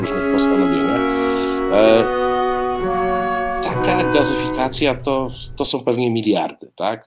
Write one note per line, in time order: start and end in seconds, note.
0.00 0.92 C#4
0.00 1.88 C#4
0.00 0.94 G#4
0.00 1.85 E5
0.92 1.84 A#3
0.92 4.63 F#4
1.85 2.80 B3
1.85 2.81 B3
1.85 2.77 D#5
2.81 3.71 F#3
2.81 3.74 A#3
2.81 3.73 C#5
3.71 4.63 B2
3.71 4.66 D#4
3.71 4.65 B4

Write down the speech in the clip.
różnych postanowieniach taka gazyfikacja to, to są pewnie miliardy, tak?